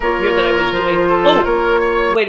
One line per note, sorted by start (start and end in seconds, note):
0.00 0.71 A#3
0.00 2.16 F4
0.00 1.08 A#4
0.00 0.73 C#5
0.71 1.44 F3
0.71 1.45 C5
1.09 1.44 A4
1.44 2.16 A#3
1.44 1.80 A#4
1.44 2.16 C#5
1.80 2.16 C#5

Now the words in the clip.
year that I was doing. Oh, wait